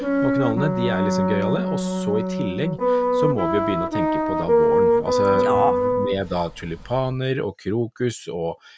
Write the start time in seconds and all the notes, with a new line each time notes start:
0.00 C#4
0.55 F#3
2.78 B3
3.37 E4
3.91 D#4
4.46 A#3
5.04 B3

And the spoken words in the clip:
og knollene, de er liksom gøyale, og så i tillegg så må vi jo begynne å tenke på da våren, altså Ja. med da tulipaner og krokus og